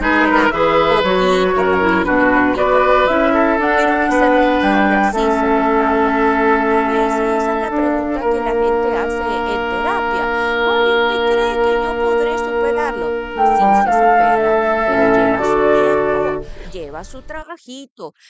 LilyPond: <<
  \new Staff \with { instrumentName = "flute" } { \time 4/4 \tempo 4 = 117 b'4 e''4 cis''2 | b'4 d''4 e''4 fis''4~ | fis''4 g''4 e''2~ | e''2. f''4~ |
f''1~ | f''1~ | f''2 g''4 f''4 | e''2 d''2 | }
  \new Staff \with { instrumentName = "oboe" } { \time 4/4 gis'8 ais'8 b'2 ais'4 | fis'4 b'4. a'4. | b'2 a'2~ | a'1 |
ais'1~ | ais'1~ | ais'2. a'4~ | a'1 | }
  \new Staff \with { instrumentName = "clarinet" } { \time 4/4 dis'4 gis'4 fis'4. e'8 | d'4 fis'4 e'4 d'4~ | d'2 cis'2~ | cis'2. d'4~ |
d'1~ | d'1~ | d'1~ | d'4 cis'4 fis'2 | }
  \new Staff \with { instrumentName = "bassoon" } { \time 4/4 gis4 e4 fis4 fis,4 | b,4 b4 cis'4 d'4 | b4 g4 a2~ | a2. d'4 |
ais1~ | ais1~ | ais2 a8 g8 a4~ | a4 a,4 d2 | }
>>